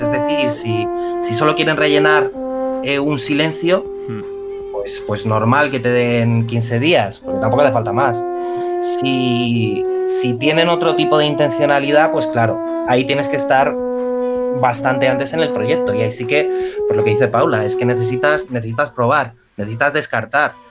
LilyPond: \new Staff \with { instrumentName = "horn" } { \time 4/4 \tempo 4 = 104 d'4 f'2 g'4 | c'4 g'2.~ | g'1~ | g'8 c'4 f'2~ f'8~ |
f'8 fis'4. dis'8 f'4 e'8~ | e'8 dis'4 e'4 cis'4 b8~ | b4. cis'4 b4. | fis'4 gis'4 fis'2 | }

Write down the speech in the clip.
Es decir, si, si solo quieren rellenar eh, un silencio, Hmm. pues, pues normal que te den 15 días, porque tampoco hace falta más. Si, si tienen otro tipo de intencionalidad, pues claro, ahí tienes que estar bastante antes en el proyecto. Y ahí sí que, pues lo que dice Paula, es que necesitas, necesitas probar, necesitas descartar.